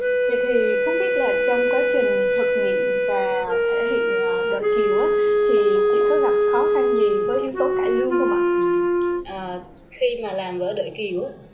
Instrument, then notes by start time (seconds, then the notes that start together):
clarinet
0.00 B4
3.47 A#4
4.60 G#4
7.53 F#4
8.08 F4